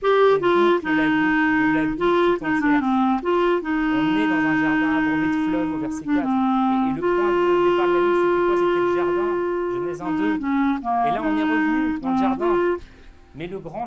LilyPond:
\new Staff \with { instrumentName = "clarinet" } { \time 4/4 \tempo 4 = 150 g'4 f'4 dis'2~ | dis'4 f'4 dis'8 d'8 c'4 | f'4 dis'2.~ | dis'2. d'8 c'8~ |
c'4. f'2~ f'8~ | f'1~ | f'4 dis'4 cis'4 ais4 | dis'2 c'4 f'4 | }